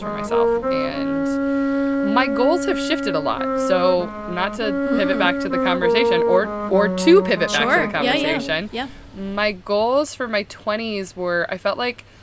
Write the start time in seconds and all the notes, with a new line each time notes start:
0.00 G#3
0.29 A#3
0.61 C4
0.90 C#4
3.36 C4
3.97 G#3
4.59 C#4
5.49 C4
5.80 A#3
6.41 G#3
6.71 F#3
7.34 G#3
7.93 C#3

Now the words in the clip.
for myself. And my goals have shifted a lot. So not to pivot back to the conversation or or to pivot back to the Mm. Sure. Yeah, yeah. conversation. Yeah. My goals for my 20s were I felt like